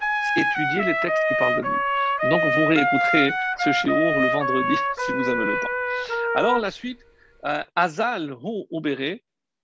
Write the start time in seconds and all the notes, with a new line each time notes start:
0.00 G#5
0.54 F#5
0.79 E5
1.07 D#5
1.62 C#5
2.18 D#5
2.74 F5
3.27 F#5
3.58 F5
3.87 D#5
4.40 C#5
4.97 B4
6.08 A#4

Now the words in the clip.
Étudier les textes qui parlent de lui. Donc, vous réécouterez ce shiur le vendredi si vous avez le temps. Alors, la suite, euh, Azal Hu Ubere,